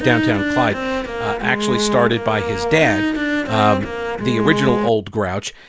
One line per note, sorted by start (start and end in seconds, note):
0.00 0.35 D#4
0.35 0.70 D4
0.73 1.05 C4
1.05 1.40 A#3
1.41 2.11 G#3
2.12 2.81 A#3
2.81 3.15 D#4
3.15 3.46 D4
3.46 3.81 C4
3.84 4.19 A#3
4.19 4.89 G#3